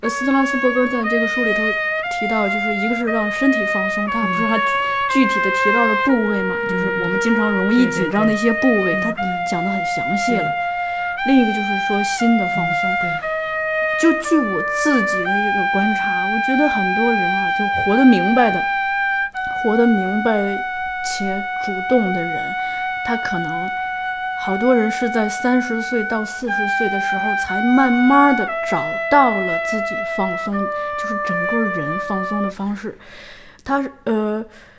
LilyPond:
\new Staff \with { instrumentName = "trumpet" } { \time 4/4 \tempo 4 = 59 cis''4 dis''4 f''4 dis''4 | cis''4 c''4 ais'2 | dis''4 f''2 g''4 | f''4 dis''4 d''4 g''4~ |
g''2. fis''4~ | fis''1~ | fis''2 g''4 fis''4 | e''2 d''2 | }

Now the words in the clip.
呃，斯特拉斯伯格在这个书里头提到，就是一个是让身体放松，他不是还具体的提到了部位嘛，就是我们经常容易紧张的一些部位，他讲的很详细了。另一个就是说心的放松，对，就据我自己的一个观察，我觉得很多人啊，就活得明白的，活得明白且主动的人，他可能。好多人是在三十岁到四十岁的时候，才慢慢的找到了自己放松，就是整个人放松的方式。他呃，